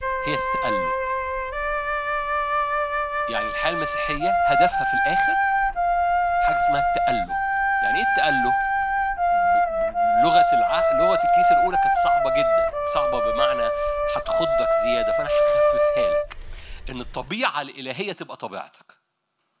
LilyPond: \new Staff \with { instrumentName = "flute" } { \time 4/4 \tempo 4 = 118 c''2. d''4~ | d''1~ | d''16 f''4 g''2 f''8.~ | f''2~ f''16 g''4.~ g''16~ |
g''2 f''4 e''8 f''8~ | f''4 e''4 f''4 g''8 f''8 | e''4 d''2. | e''2 d''2 | }